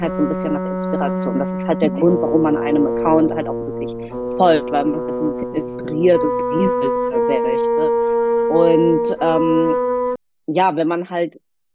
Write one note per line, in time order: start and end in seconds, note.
0.00 2.03 F#3
2.03 4.07 A#2
4.09 6.11 B2
6.11 7.11 B3
7.11 9.15 A#3
9.18 10.16 B3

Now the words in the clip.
halt so ein bisschen nach Inspiration. Das ist halt der mhm. Grund, warum man einem Account halt auch wirklich folgt, weil man halt so ein bisschen inspiriert und rieselt werden möchte. Und ähm, ja, wenn man halt